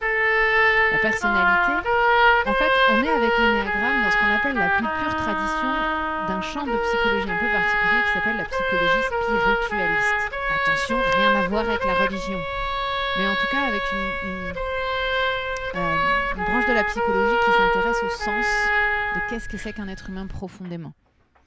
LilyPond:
\new Staff \with { instrumentName = "oboe" } { \time 4/4 \tempo 4 = 99 a'2 f'4 ais'4 | c''4 ais'4 gis'4. g'8 | dis'2. ais'4 | gis'2 c''4 ais'4 |
gis'4 cis''4 c''4 ais'8 c''8 | cis''1 | c''2 cis''4 gis'4 | ais'2 gis'2 | }